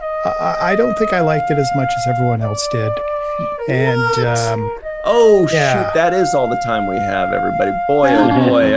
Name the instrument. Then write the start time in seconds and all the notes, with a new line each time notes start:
flute
0.00 D#5
1.16 F5
2.40 D5
3.58 A#4
4.82 D#5
5.99 F5